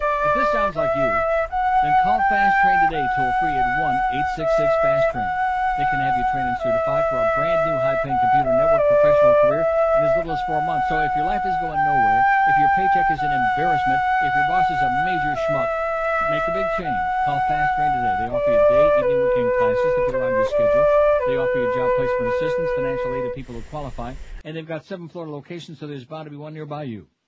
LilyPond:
\new Staff \with { instrumentName = "flute" } { \time 4/4 \tempo 4 = 82 d''4 e''4 fis''4 g''4 | fis''2 e''4 fis''4~ | fis''4 e''2 fis''8 e''8 | d''4 e''4 fis''2 |
g''2 fis''2~ | fis''4 e''2 fis''4~ | fis''4 d''4 b'4. c''8 | d''4 b'2. | }